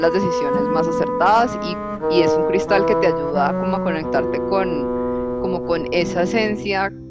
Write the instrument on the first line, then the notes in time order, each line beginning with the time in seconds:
bassoon
0.00 B3
1.32 G#3
1.99 D#3
2.66 E3
3.32 F#3
3.99 B2